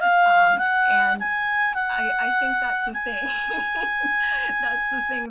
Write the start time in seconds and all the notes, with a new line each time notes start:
0.00 F5
0.58 F#5
1.19 G#5
1.74 F#5
2.93 G#5